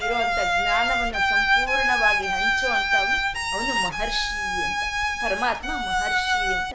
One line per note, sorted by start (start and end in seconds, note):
0.00 1.12 F5
1.13 1.67 G5
1.67 2.22 G#5
2.22 3.34 G5
3.34 3.90 A#5
3.92 5.60 G#5
5.63 6.72 F#5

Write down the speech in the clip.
ಇರುವಂತ ಜ್ಞಾನವನ್ನು ಸಂಪೂರ್ಣವಾಗಿ ಹಂಚುವಂತ ಅವನು ಅವನು ಮಹರ್ಷಿ ಅಂತ, ಪರಮಾತ್ಮ ಮಹರ್ಷಿ ಅಂತ